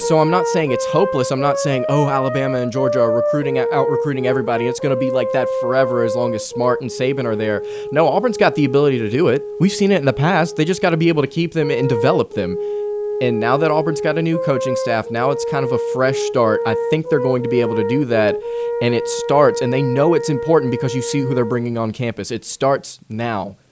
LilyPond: \new Staff \with { instrumentName = "horn" } { \time 4/4 \tempo 4 = 88 ais'4 c''4 cis''8 dis''4. | d''4 ais'4 gis'8 ais'8 c''4~ | c''4. ais'8 gis'2~ | gis'1~ |
gis'4 ais'4 gis'2~ | gis'4 c''4 ais'4. gis'8 | ais'4 b'8 ais'4 gis'8 ais'4~ | ais'1 | }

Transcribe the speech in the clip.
So I'm not saying it's hopeless. I'm not saying oh Alabama and Georgia are recruiting out recruiting everybody. It's going to be like that forever as long as Smart and Saban are there. No, Auburn's got the ability to do it. We've seen it in the past. They just got to be able to keep them and develop them. And now that Auburn's got a new coaching staff, now it's kind of a fresh start. I think they're going to be able to do that and it starts and they know it's important because you see who they're bringing on campus. It starts now